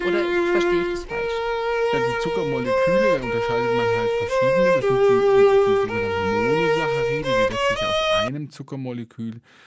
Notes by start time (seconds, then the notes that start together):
0.00 F4
1.09 A#4
2.64 C5
3.21 A#4
4.29 C5
4.81 G4
5.88 A#4
7.23 C5
7.51 C#5
7.76 D#5